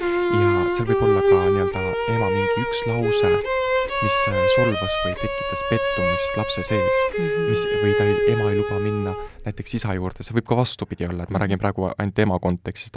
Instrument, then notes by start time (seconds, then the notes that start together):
violin
0.00 F4
0.85 G4
1.72 A#4
3.01 G#4
3.44 C5
3.88 C#5
4.31 C5
4.71 D#5
5.16 C#5
6.68 C5
7.11 G#4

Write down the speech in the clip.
ja seal võib olla ka nii-öelda ema mingi üks lause mis äh, solvas või tekitas pettumust lapse sees mm, -hmm. mis, või ta ei, ema ei luba minna näiteks isa juurde, see võib ka vastupidi olla, et ma räägin praegu ainult ema kontekstist,